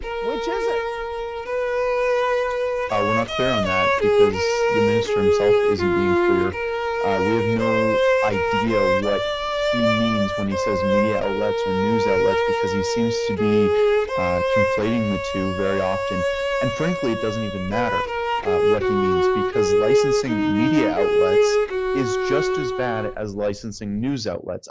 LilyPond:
\new Staff \with { instrumentName = "violin" } { \time 4/4 \tempo 4 = 83 ais'2 b'2 | cis''8 dis''8 cis''8 gis'8 ais'4 gis'4 | f'4 ais'4. c''4 ais'8 | c''8 d''2 c''4 ais'8~ |
ais'2~ ais'8 gis'4 c''8~ | c''8 cis''2.~ cis''8~ | cis''8 b'8 ais'8 gis'8 fis'4 gis'4 | dis'4 gis'4 fis'2 | }